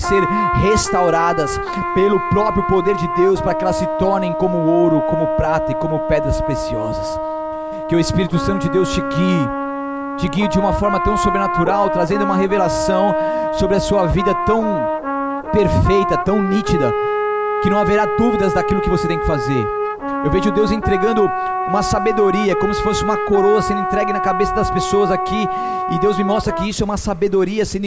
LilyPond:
\new Staff \with { instrumentName = "trombone" } { \time 4/4 \tempo 4 = 72 f'4 g'4 f'2 | dis'1~ | dis'2 cis'2~ | cis'8 dis'8 f'4 dis'8 cis'8 dis'4~ |
dis'4 f'8 dis'8 cis'8 dis'8 f'8 g'8 | gis'1 | cis'4 fis'2 gis'4 | fis'2.~ fis'8. e'16 | }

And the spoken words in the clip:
ser restauradas pelo próprio poder de Deus, para que elas se tornem como ouro, como prata e como pedras preciosas. Que o Espírito Santo de Deus te guie, te guie de uma forma tão sobrenatural, trazendo uma revelação sobre a sua vida tão perfeita, tão nítida, que não haverá dúvidas daquilo que você tem que fazer. Eu vejo Deus entregando uma sabedoria, como se fosse uma coroa sendo entregue na cabeça das pessoas aqui, e Deus me mostra que isso é uma sabedoria sendo